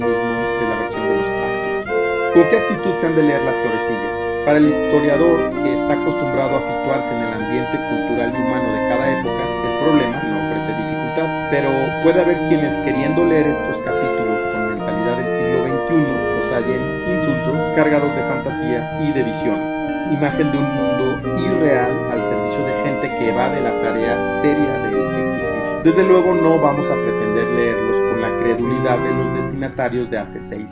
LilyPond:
<<
  \new Staff \with { instrumentName = "trumpet" } { \time 4/4 \tempo 4 = 65 d''4 dis''4 f''8 dis''8 d''4~ | d''4 dis''4 f''2 | g''4 a''4 ais''4 g''4~ | g''2. f''4 |
dis''4 d''4 dis''4 f''4 | g''2. dis''4 | f''2 g''4 dis''4 | c''4 d''2 c''4 | }
  \new Staff \with { instrumentName = "violin" } { \time 4/4 ais'2 c''4 ais'4~ | ais'4 a'8 g'8 f'4 ais'4~ | ais'4 c''4 d''4 ais'4~ | ais'2 c''2 |
ais'8 a'8 ais'2.~ | ais'2 d''4 g'4 | c''4 ais'8 gis'8 g'2 | c''2 b'4 g'4 | }
  \new Staff \with { instrumentName = "horn" } { \time 4/4 f'4 g'4 f'2~ | f'4 dis'4 d'2 | dis'2 f'4 dis'4~ | dis'2. f'4~ |
f'2 dis'4. d'8 | dis'2 d'4 dis'4~ | dis'4 d'2 c'8 d'8 | dis'4 gis'4 g'8 f'8 e'4 | }
  \new Staff \with { instrumentName = "tuba" } { \time 4/4 ais4 g4 a4 ais4~ | ais4 c'4 d'4 ais4 | dis'8 d'8 c'4 ais4 dis4~ | dis4 dis'8 d'8 c'8 ais8 a4 |
f4 ais8 gis8 g8 dis8 ais4 | dis4 dis'8 d'8 c'8 b8 c'8 ais8 | gis4 ais4 b4 c'8 ais8 | gis8 g8 f4 g4 c4 | }
>>